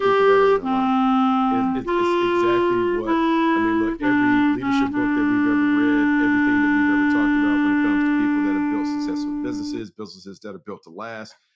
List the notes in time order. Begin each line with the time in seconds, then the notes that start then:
0.00 G4
0.61 C4
1.84 F4
3.03 E4
3.99 D4
4.58 C#4
4.90 D4